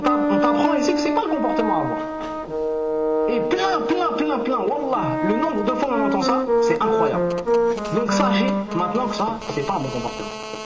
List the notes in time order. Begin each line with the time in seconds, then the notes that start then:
0.00 D4
1.25 D#4
2.47 D#3
4.94 D#4
5.89 C#4
6.19 C4
6.46 A#3
6.79 A3
7.11 F3
7.45 A#3
7.74 G#3
8.06 G3
8.65 G#3